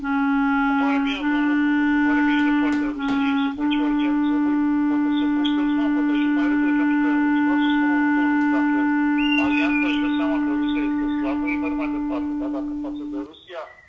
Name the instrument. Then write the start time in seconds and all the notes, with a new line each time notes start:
clarinet
0.00 C#4
1.19 D4
2.95 C#4
3.54 D4